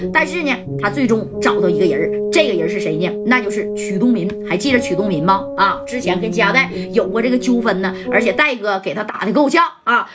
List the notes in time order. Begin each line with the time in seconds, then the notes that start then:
0.00 F#3
0.66 C#3
1.31 G#3
4.69 C#4
6.02 F3
6.72 F#3
8.04 B3